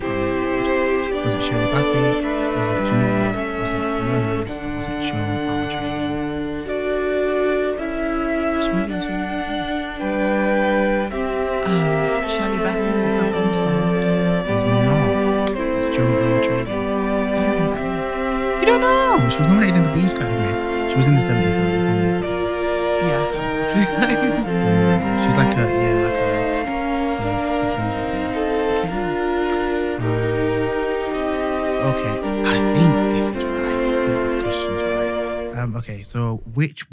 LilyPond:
<<
  \new Staff \with { instrumentName = "violin" } { \time 4/4 \tempo 4 = 54 c''4 d''4 e''2 | fis''2 d''4 e''4 | fis''4 g''4 e''2 | d''2 c''4 d''4 |
e''2 f''2 | d''4 g''4 f''2~ | f''2. ais'4 | dis''4 ais'4 c''4 d''4 | }
  \new Staff \with { instrumentName = "violin" } { \time 4/4 g'4. a'8 b'4 a'4~ | a'1~ | a'4 b'4 g'4 a'4~ | a'4 g'4 e'4 g'4~ |
g'2 f'4 a'4 | ais'2 a'8 ais'8 c''4 | ais'4. a'8 ais'4 g'4~ | g'2 f'2 | }
  \new Staff \with { instrumentName = "viola" } { \time 4/4 e'4 d'2 cis'4 | d'2 fis'4 e'4 | d'2 c'2~ | c'4 b4 c'4 b4 |
c'2. f'4~ | f'4 dis'8 d'8 c'4 f'8 dis'8 | cis'8 d'8 dis'4 f'4 dis'4~ | dis'4 d'4 c'4 ais4 | }
  \new Staff \with { instrumentName = "cello" } { \time 4/4 c'4 b4 a8 g8 a4 | d2 d'4 cis'4 | d'4 g4 c'8 ais8 a8 g8 | f4 g4 a4 g4 |
c'4 ais4 a4 f4 | ais4 dis4 f8 g8 a4 | ais4 c'4 d'4 dis'4 | c'4 g4 a4 ais4 | }
>>